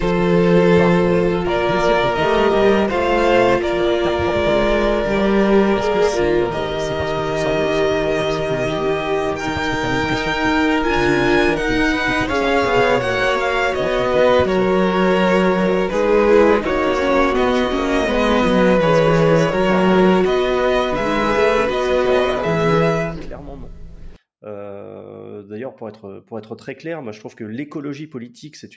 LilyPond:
<<
  \new Staff \with { instrumentName = "violin" } { \time 4/4 \tempo 4 = 83 c''2 d''4 dis''4 | f''4 d''2.~ | d''4 dis''2.~ | dis''4 g''2 gis''4 |
fis''4 f''4 fis''8 f''8 dis''4 | cis''2 b'4 cis''4 | dis''2 cis''2 | dis''4 e''4 dis''4 e''4 | }
  \new Staff \with { instrumentName = "violin" } { \time 4/4 a'2 ais'2 | c''4 ais'2.~ | ais'1 | g'4 ais'2.~ |
ais'8 b'8 cis''2~ cis''8 b'8 | ais'2 gis'4 fis'4~ | fis'4 b'2 ais'4 | b'1 | }
  \new Staff \with { instrumentName = "viola" } { \time 4/4 f'2. g'4 | f'2. g'4 | gis'8 f'8 g'2.~ | g'4 dis'2 f'4 |
dis'4 gis'4 fis'2~ | fis'2 dis'8 e'8 dis'8 cis'8 | b8 cis'8 b4 gis'4 fis'4~ | fis'4 gis'4 fis'4 gis'4 | }
  \new Staff \with { instrumentName = "cello" } { \time 4/4 f2 ais4 a8 g8 | a4 ais4 gis4 g4 | ais4 dis2.~ | dis2 dis'4 d'4 |
dis'4 cis'8 b8 ais4 b4 | fis2 gis4 ais4 | b8 ais8 gis8 fis8 e4 fis4 | b4 gis8 a8 b4 e4 | }
>>